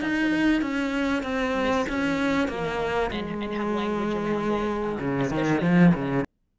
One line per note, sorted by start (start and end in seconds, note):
0.00 0.61 D#4
0.61 1.23 C#4
1.23 1.85 C4
1.89 2.48 C#4
2.48 3.10 A#3
3.11 4.98 G#3
4.99 5.30 C#3
5.30 5.61 D#3
5.61 5.92 F3
5.94 6.25 C#3